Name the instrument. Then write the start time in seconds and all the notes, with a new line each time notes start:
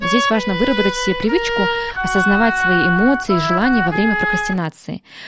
oboe
0.01 C#5
0.32 B4
1.27 A#4
1.95 F#4
3.28 E4
3.62 F#4
3.90 G#4